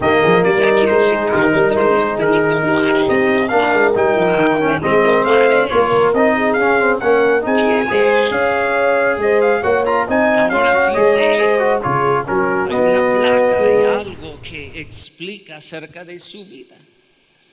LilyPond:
<<
  \new Staff \with { instrumentName = "trumpet" } { \time 4/4 \tempo 4 = 137 dis''4 d''4 c''4 ais'4 | c''4 ais'2 dis''4 | f''4 g''2 dis''4 | f''4 cis''4 dis''4 f''4 |
fis''4 gis''2 f''4~ | f''4 dis''8 f''8 fis''8 ais''8 gis''4 | f''4 dis''2 cis''4 | ais'4 dis''2. | }
  \new Staff \with { instrumentName = "horn" } { \time 4/4 g'8 gis'8 ais'4. gis'8 g'8 ais'8~ | ais'8 gis'4. g'2 | ais'2. gis'8 ais'8 | c''4 ais'4. gis'4. |
ais'4 gis'4 c''4 cis''4~ | cis''4 c''4 cis''4 dis''4 | cis''2 c''4 gis'4 | fis'2. gis'4 | }
  \new Staff \with { instrumentName = "trombone" } { \time 4/4 ais4. dis'2~ dis'8~ | dis'1 | d'4 dis'4. cis'8 c'4~ | c'4 f'4 dis'4 cis'8 c'8 |
cis'4 dis'4 gis'2~ | gis'2 fis'8 f'8 dis'4 | f'8 fis'8 gis'8 dis'8 gis'8 fis'8 f'4 | cis'4 b2. | }
  \new Staff \with { instrumentName = "tuba" } { \time 4/4 dis8 f8 g4 gis4 dis8 g8 | gis4 dis4 dis'4 c'4 | ais8 gis8 g8 f8 dis4 gis4 | a4 ais4 c'4 cis'4 |
ais4 c'4 gis4 cis'4~ | cis'4 gis4 ais4 c'4 | cis'4 gis2 cis4 | fis4 b2 gis4 | }
>>